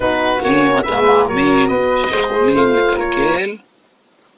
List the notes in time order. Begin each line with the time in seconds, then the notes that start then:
0.00 B3 D#4 F#4 B4
0.40 A#3 C#4 C#5
0.82 G#4 B4 E5
0.88 G#3
1.27 F#3 F#4 A#4 C#5
1.67 B3 B4 D#5
2.11 G#3 G#4 C5
2.54 A3 F4 F5
2.96 A#3 A#4 C#5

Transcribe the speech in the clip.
אם אתה מאמין שיכולים לקלקל,